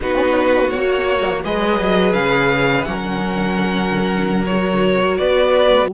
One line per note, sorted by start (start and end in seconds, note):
0.01 0.73 B3
0.01 0.72 D#4
0.01 1.44 F#4
0.01 0.70 B4
0.70 1.44 A#3
0.70 1.44 F#4
0.70 1.41 C#5
1.44 1.79 G#3
1.44 2.85 G#4
1.44 2.88 B4
1.44 2.12 D#5
1.79 2.13 F#3
2.12 2.85 C#3
2.12 2.84 F5
2.84 5.18 F#3
2.84 4.46 C#4
2.84 5.18 A#4
2.84 4.44 F#5
4.45 5.88 F#4
4.45 5.17 C#5
5.17 5.88 B3
5.17 5.88 B4
5.17 5.88 D5